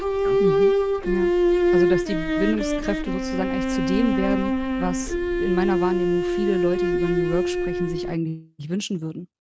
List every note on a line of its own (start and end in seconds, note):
0.00 1.02 G4
1.04 2.05 F4
2.06 2.57 D#4
2.58 2.82 D4
2.82 3.04 D#4
3.04 5.08 C4
5.08 8.14 F4